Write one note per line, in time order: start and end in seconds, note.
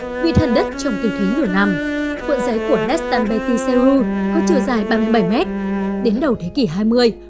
0.00 0.72 B3
0.72 1.44 C#4
1.46 2.18 D4
2.19 2.54 B3
2.54 2.90 A3
2.90 3.26 B3
3.27 3.98 C4
3.98 4.68 G3
4.68 5.40 A3
5.43 6.15 G3